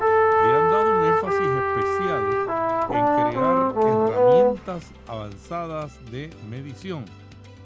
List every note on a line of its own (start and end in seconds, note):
0.00 1.23 A4
1.26 2.48 G4
2.48 2.89 E4
2.91 3.33 D4
3.33 3.74 C4
3.74 4.13 A3
4.13 4.54 B3